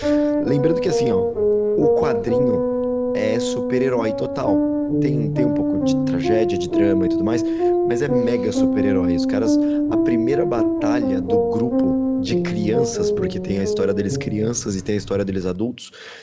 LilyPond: \new Staff \with { instrumentName = "tuba" } { \time 4/4 \tempo 4 = 132 d'4 b4 ais4 gis4 | ais4 b2.~ | b8. cis'4 d'4 d4 d'16~ | d'8. c'4 f'4 e'4~ e'16~ |
e'8. f'4 b4 c'4~ c'16~ | c'8. d'4 e'4 f'8 e'8 d'16~ | d'16 c'8 ais4 c'4~ c'16 f4 | ais8 gis8 fis4 gis4 cis4 | }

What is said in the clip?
Lembrando que assim, ó, o quadrinho é super-herói total tem, tem um pouco de tragédia, de drama e tudo mais, mas é mega super-herói. Os caras, a primeira batalha do grupo de crianças, porque tem a história deles crianças e tem a história deles adultos,